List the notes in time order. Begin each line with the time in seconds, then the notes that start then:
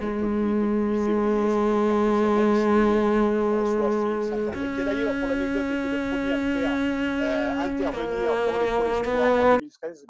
0.00 G#3
4.53 C#4
7.92 A#3
9.04 B3